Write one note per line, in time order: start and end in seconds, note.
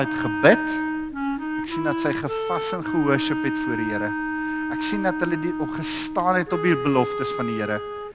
0.00 1.11 D#4
1.11 1.37 C#4
1.37 1.65 D#4
1.67 2.23 E4
2.25 2.79 A4
2.79 6.44 D#4
6.46 8.12 G#4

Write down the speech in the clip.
het gebid. Ek sien dat sy gevas en gehoorship het voor die Here. Ek sien dat hulle die op gestaan het op die beloftes van die Here.